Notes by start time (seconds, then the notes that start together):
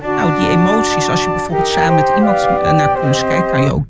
0.00 D4 F#4 D5 A5
1.48 D#4 G4 A#4 G5
1.87 C5
2.21 B3 D5 F5
2.60 G5
2.94 C4 C5 D#5